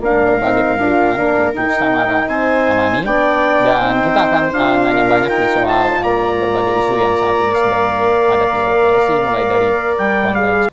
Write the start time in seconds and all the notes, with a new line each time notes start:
0.00 A#3 D4 A#4 F5
0.40 C4 D#4
0.77 D4 F4
1.16 A#3 D4
1.53 D#4 G5
2.27 C4 C5 G#5
3.04 B3 D4 D5 G5
3.77 C4 D#4 C5
4.51 D4 F4 F5
4.91 A#4
5.29 D#4 G5
5.68 C5 A5
6.01 A#3 D5 A#5
7.53 A#4 F5
9.98 G3 G5
10.34 G#4 F5